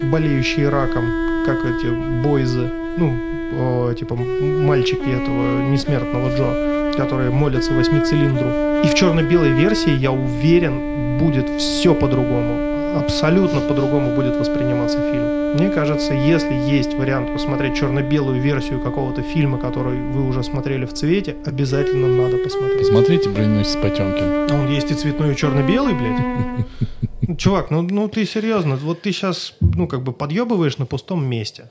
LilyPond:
\new Staff \with { instrumentName = "viola" } { \time 4/4 \tempo 4 = 72 e'1~ | e'4 fis'4 cis'4 d'4~ | d'4 e'4 d'4 e'4 | d'1~ |
d'1~ | d'1~ | d'2 fis'4 g'4 | d'2~ d'8 c'8 b4 | }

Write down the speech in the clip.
болеющие раком, как эти бойзы. Ну, типа мальчики этого несмертного Джо, которые молятся восьмицилиндру. И в черно-белой версии, я уверен, будет все по-другому. Абсолютно по-другому будет восприниматься фильм. Мне кажется, если есть вариант посмотреть черно-белую версию какого-то фильма, который вы уже смотрели в цвете, обязательно надо посмотреть. Посмотрите «Броненосец Потемкин». А он есть и цветной, и черно-белый, блядь? Чувак, ну, ну ты серьезно, вот ты сейчас, ну, как бы подъебываешь на пустом месте.